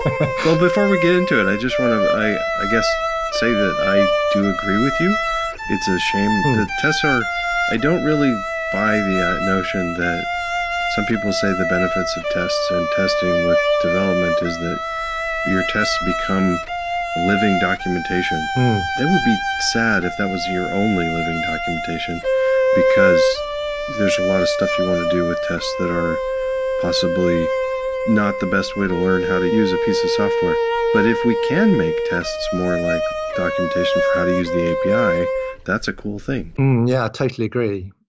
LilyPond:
\new Staff \with { instrumentName = "violin" } { \time 4/4 \tempo 4 = 54 c''4. d''8 e''4 d''4 | e''4 a''4 g''8 f''8 e''4~ | e''4 f''4 e''4 d''4~ | d''4 e''2 f''4 |
g''2 f''2 | c''4 d''2 c''4~ | c''2 ais'2~ | ais'4 dis''4 cis''4 c''4 | }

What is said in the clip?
well, before we get into it, I just want to, I, I guess, say that I do agree with you. It's a shame hmm. that tests are. I don't really buy the uh, notion that some people say the benefits of tests and testing with development is that your tests become living documentation. Mm. That would be sad if that was your only living documentation because there's a lot of stuff you want to do with tests that are possibly not the best way to learn how to use a piece of software. But if we can make tests more like documentation for how to use the API, that's a cool thing. Mm, yeah, I totally agree.